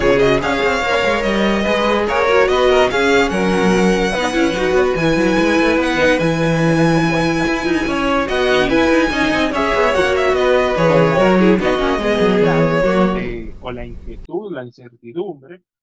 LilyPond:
<<
  \new Staff \with { instrumentName = "violin" } { \time 4/4 \tempo 4 = 145 cis''8 dis''8 f''2 dis''4~ | dis''4 cis''4 dis''4 f''4 | fis''1 | gis''2 fis''4 gis''4~ |
gis''1 | fis''4 gis''2 e''4 | fis''8 e''8 dis''4 cis''2 | dis''2 cis''2 | }
  \new Staff \with { instrumentName = "violin" } { \time 4/4 gis'4 cis''2. | b'4 ais'4 b'8 ais'8 gis'4 | ais'2 b'2~ | b'1~ |
b'2. cis''4 | dis''4 b'4 dis''4 cis''4~ | cis''4 b'2 ais'8 gis'8 | fis'4 gis'2 fis'4 | }
  \new Staff \with { instrumentName = "viola" } { \time 4/4 f'8 fis'8 gis'4 ais'2 | gis'4. fis'4. cis'4~ | cis'2 dis'8 e'8 fis'4 | e'2~ e'8 dis'8 e'4~ |
e'1 | fis'4 e'4 dis'4 gis'4 | fis'2 gis'4 fis'8 e'8 | dis'8 cis'8 b2 ais4 | }
  \new Staff \with { instrumentName = "cello" } { \time 4/4 cis4 cis'8 c'8 ais8 gis8 g4 | gis4 ais4 b4 cis'4 | fis2 b8 cis'8 dis'8 b8 | e8 fis8 gis8 a8 b4 e4~ |
e2 e'8 dis'8 cis'4 | b4 e'8 dis'8 cis'8 c'8 cis'8 b8 | ais4 b4 e4 fis4 | b8 ais8 gis8 fis8 e4 fis4 | }
>>